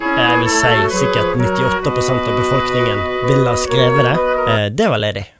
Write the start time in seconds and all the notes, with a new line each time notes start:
0.00 C#4 E4 G#4 C#5
0.24 B3
0.44 A3 A4
0.69 F#4
0.89 F#3 G#4 B4
1.15 F3
1.37 F#3 F#4 A#4
1.81 B2 B4 D#5
3.20 B3
3.65 A#3 C#5
4.11 B3 B4 D#5
4.36 A#4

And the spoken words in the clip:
jeg vil si sikkert 98% av befolkningen ville ha skrevet det, eh, det var ledig.